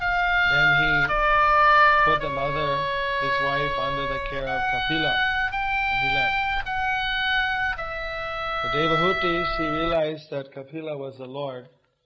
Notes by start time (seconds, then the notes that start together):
0.00 F5
1.08 D5
2.19 C#5
4.45 F#5
5.51 G5
6.65 F#5
7.77 E5